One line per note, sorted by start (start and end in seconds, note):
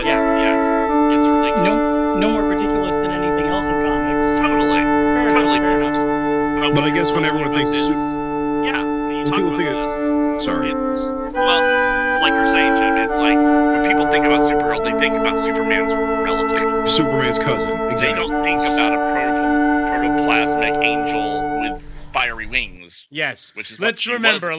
0.00 0.87 C#4
0.00 0.87 E4
0.00 11.32 A4
0.00 0.91 E5
0.87 2.61 D4
0.87 12.20 D4
0.87 11.33 F#5
2.62 9.58 D3
9.61 10.43 D4
10.43 11.30 C4
11.33 12.19 B3
11.33 12.19 B4
11.33 13.07 G5
12.19 13.06 C#4
12.19 13.07 E4
12.19 21.76 A4
13.07 13.93 D4
13.07 14.80 D4
13.07 14.77 F#5
13.93 14.80 D3
14.77 18.29 A3
14.77 18.25 C#4
14.77 18.24 E5
18.25 21.73 D4
18.25 20.02 D4
18.25 21.77 F#5
20.02 21.76 D3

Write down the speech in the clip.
It- yeah, yeah, it's ridiculous. no, no more ridiculous than anything else in comics. Totally. fair Totally. enough, fair enough. But, But I guess when everyone about thinks of Su- yeah, when you when talk people about think of- this, Sorry. it's well, like you're saying, Jim. It's like when people think about Supergirl, they think about Superman's relative. Superman's cousin. Exactly. They don't think about a protopl- protoplasmic angel with fiery wings, Yes, which is let's remember was.